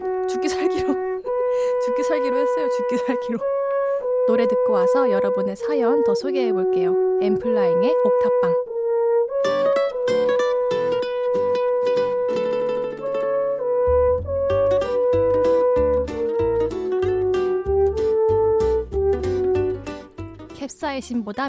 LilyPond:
\new Staff \with { instrumentName = "horn" } { \time 4/4 \tempo 4 = 97 fis'2 b'2~ | b'4. cis''4 b'4.~ | b'4 ais'4 fis'2 | b'2 ais'4 cis''4 |
b'1~ | b'4 cis''4 b'4 cis''4 | b'2 ais'4 fis'4~ | fis'8 g'8 a'4. g'8 fis'4 | }